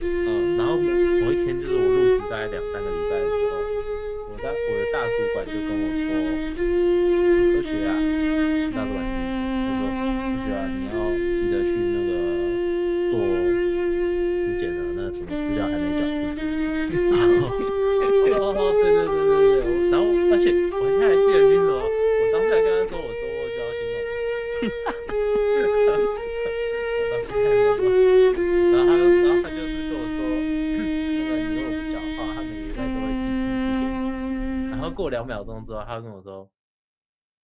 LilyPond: \new Staff \with { instrumentName = "viola" } { \time 4/4 \tempo 4 = 55 f'4. fis'8 gis'2 | ais'4 dis'4 f'4 dis'4 | c'2 f'2~ | f'2 d'4 dis'8 f'8 |
g'4 gis'8 g'8 f'4 g'4 | a'4 ais'2 gis'4 | ais'4 gis'8 fis'8 f'4 dis'4~ | dis'2 c'2 | }